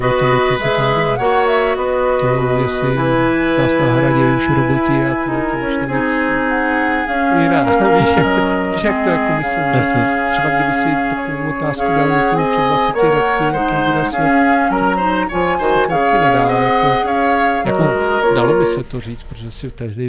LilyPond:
<<
  \new Staff \with { instrumentName = "flute" } { \time 4/4 \tempo 4 = 102 dis''4 e''4 fis''8 e''8 dis''4~ | dis''4 gis''2.~ | gis''2. fis''4 | f''2 dis''2 |
f''2. cis''4 | f''8 fis''8 gis''4 fis''2 | f''4 ais''4 gis''4 f''4 | fis''4 f''4 dis''4 cis''4 | }
  \new Staff \with { instrumentName = "oboe" } { \time 4/4 b'2 cis''4 b'4~ | b'1~ | b'4 ais'4 gis'2~ | gis'4 ais'2 gis'4~ |
gis'1 | cis''4 dis''4 cis''4 c''4 | gis'4 ais'8 c''8 cis''8 c''8 cis''4 | dis''4 cis''4 ais'2 | }
  \new Staff \with { instrumentName = "clarinet" } { \time 4/4 fis'4 gis'4 fis'2~ | fis'4 e'2.~ | e'2 dis'2 | cis'2. c'4 |
cis'1 | gis'2 ais'4 dis'4 | cis'4. dis'8 f'8 fis'8 gis'4~ | gis'2 fis'4 f'4 | }
  \new Staff \with { instrumentName = "bassoon" } { \time 4/4 b4 gis4 ais4 b4 | b,4 e2. | e'4 dis'8 cis'8 c'2 | cis'4 ais4 fis4 gis4 |
cis1 | cis'4 c'4 ais4 gis4 | cis'4 fis4 f8 dis8 cis8 cis'8 | c'4 cis'4 fis8 gis8 ais4 | }
>>